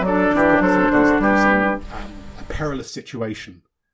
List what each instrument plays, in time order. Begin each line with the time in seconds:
0.00 bassoon F#3, oboe A4, flute D5
0.06 clarinet D4
0.34 bassoon E3, oboe G4
0.59 bassoon F#3, oboe A4, flute C5
0.90 bassoon D3, oboe F#4
1.19 bassoon G3, oboe G4, flute B4